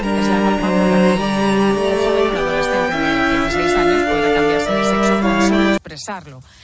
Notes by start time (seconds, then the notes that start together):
0.00 G3 D4 A#4 A#5
0.61 F#3 C5
1.17 G3 G4 D5
1.75 A3
2.34 B3 G5
2.90 C#4 E4 E5
3.50 D4 F4 F5
4.06 A4 D5
4.64 G3 A#4 E5
5.21 E4 C#5 F5
5.51 D5 G5